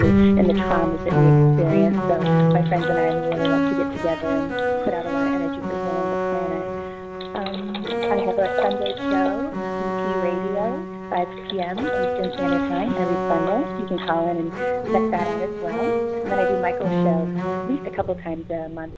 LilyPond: \new Staff \with { instrumentName = "double bass" } { \time 4/4 \tempo 4 = 107 g4 fis4 d4 g8 fis8 | e4 b4 cis'4 dis'8 cis'8 | b4 cis'4 fis2~ | fis2 ais4 b4 |
cis'4 fis2.~ | fis4 b4 cis'4 fis4~ | fis2 b8 a8 gis4 | ais4 b4 f4 fis4 | }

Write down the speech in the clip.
the and the traumas that we experience. So my friends and I we really like to get together and put out a lot of energy for healing the planet. Um, I have a Sunday show, BP Radio, 5 p.m. Eastern Standard Time every Sunday. You can call in and check that out as well. And then I do Michael's show least a couple times a month